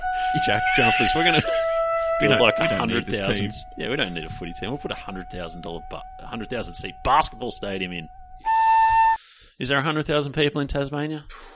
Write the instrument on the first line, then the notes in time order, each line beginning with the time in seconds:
flute
0.00 F#5
1.42 E5
2.82 F#5
8.44 A5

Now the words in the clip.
the Jack jumpers. We're gonna We build don't- like we a don't hundred need this thousand. team. Yeah, we don't need a footy team. We'll put a hundred thousand dollar, hundred thousand seat basketball stadium in. Is there a hundred thousand people in Tasmania?